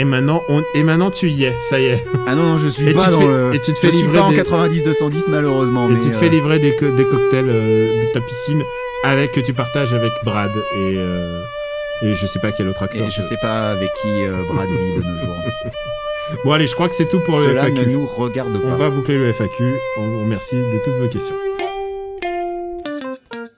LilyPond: \new Staff \with { instrumentName = "violin" } { \time 4/4 \tempo 4 = 88 b'2 ais'4 fis'4 | gis'8 a'8 b'4. gis'8 a'8 g'8 | fis'4 b'8 a'8 g'4 a'4 | b'2 d''4 cis''4 |
d''2. dis''4 | d''8 c''8 ais'4 dis''4 d''4 | b'2. g'4 | c''2 b'4 g'4 | }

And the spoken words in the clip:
Et maintenant, on et maintenant tu y es, ça y est. Ah non non je suis Et pas dans fais- le. et tu te fais je suis livrer pas en des- 90 210 malheureusement. Et mais tu te euh, fais livrer des, co- des cocktails euh, de ta piscine avec que tu partages avec Brad et euh, et je sais pas quel autre acteur. et je sais pas avec qui euh, Brad vit de nos jours. Bon allez, je crois que c'est tout pour le Cela FAQ. ne nous regarde On pas. va boucler le FAQ. On vous remercie de toutes vos questions.